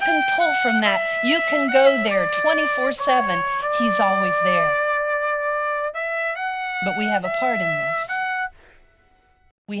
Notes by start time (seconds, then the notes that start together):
0.00 G5
0.40 F#5
0.84 E5
1.68 F#5
1.86 E5
2.10 D5
2.98 C#5
3.62 D5
5.94 E5
6.35 F#5
7.23 E5
8.08 F#5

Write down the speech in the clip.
can pull from that. You can go there 24 7. He's always there. But we have a part in this. We